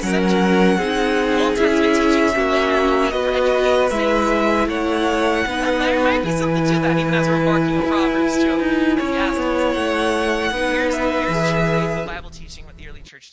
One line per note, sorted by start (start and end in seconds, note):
0.00 0.77 F#3
0.00 0.78 C#4
0.00 0.77 A#4
0.00 1.56 F#5
0.77 1.55 C4
0.77 1.57 D#4
0.77 2.33 G#4
1.56 2.35 C#4
1.56 2.33 E4
1.56 3.10 E5
2.33 3.12 A#3
2.33 3.10 C#4
2.33 3.12 F#4
3.10 3.90 B3
3.10 3.88 F#4
3.10 4.67 B4
3.10 3.88 D#5
3.90 4.67 G#3
3.90 5.47 E4
3.90 4.68 E5
4.67 5.45 A3
4.67 5.46 C#5
4.67 6.25 F#5
5.46 6.23 B3
5.46 6.24 D#4
5.46 8.96 B4
6.23 7.79 E3
6.23 10.53 E4
6.23 9.72 G#5
7.84 8.59 E4
8.59 8.98 D#4
8.96 9.36 C#4
8.96 10.52 C#5
9.36 9.75 B3
9.72 10.50 A3
9.72 10.89 F#5
10.50 11.27 B3
10.50 11.31 D#4
10.50 12.08 B4
10.92 12.09 E5
11.27 12.05 E3
11.27 12.08 G#4